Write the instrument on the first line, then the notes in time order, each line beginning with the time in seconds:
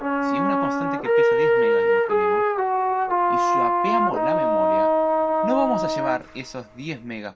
trombone
0.00 C#4
1.04 A#4
2.08 G#4
2.57 F#4
3.09 F4
4.14 D#4